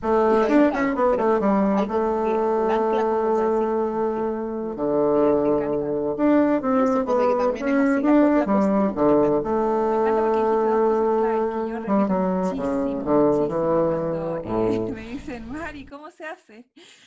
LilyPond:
\new Staff \with { instrumentName = "bassoon" } { \time 4/4 \tempo 4 = 129 a4 d'8 cis'8 b8 a8 g4 | a1~ | a2~ a16 d4.~ d16~ | d4~ d16 d'4 c'4 b8.~ |
b16 cis'4 d'4 g4 d8.~ | d16 a2.~ a8.~ | a4. g8 fis4 cis4 | d4 e2 a,4 | }